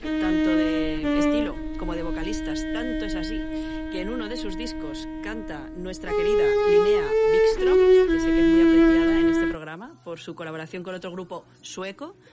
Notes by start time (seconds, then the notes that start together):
0.03 D#4
1.02 D4
1.50 D#4
6.07 G#4
7.05 A4
7.58 F#4
8.07 E4